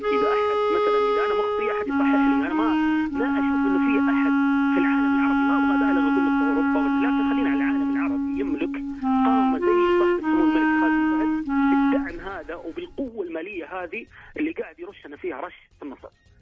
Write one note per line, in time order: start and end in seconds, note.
0.00 1.86 G#4
1.86 2.46 C#4
2.46 3.08 D#4
3.09 8.97 C#4
8.99 9.58 C4
9.58 10.19 F4
10.19 11.43 D#4
11.43 12.05 C#4